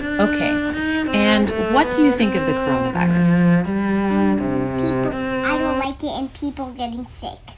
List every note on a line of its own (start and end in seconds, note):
0.00 0.73 D4
0.73 1.06 D#4
1.06 1.43 C4
1.48 1.81 A3
1.81 2.18 B3
2.21 2.93 C4
2.93 3.65 F3
3.65 4.38 G3
4.39 5.11 C3
5.11 5.84 C4